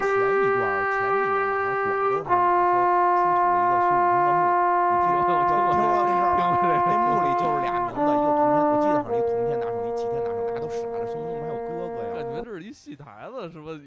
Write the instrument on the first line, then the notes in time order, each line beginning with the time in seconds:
trombone
0.00 G4
2.27 F4
7.96 D4
9.05 A#3